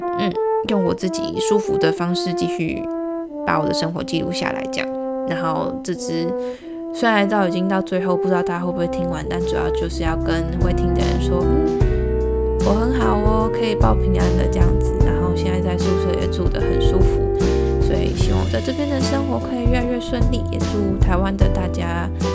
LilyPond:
\new Staff \with { instrumentName = "horn" } { \time 4/4 \tempo 4 = 91 f'8 a'8 ais'8 e'8 a'8 g'8 f'4 | e'4 d'4 c'2~ | c'4 b4 e'2 | g'4 c'4 a'4 e'4 |
f'4 g'4 a'2 | ais'4 a'2.~ | a'4 g'2~ g'8 fis'8 | e'1 | }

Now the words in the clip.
嗯，用我自己舒服的方式继续把我的生活记录下来，这样。然后这支。虽然到已经到最后，不知道大家会不会听完，但主要就是要跟会听的人说，嗯，我很好哦，可以报平安的这样子。然后现在在宿舍也住得很舒服，所以希望在这边的生活可以越来越顺利。也祝台湾的大家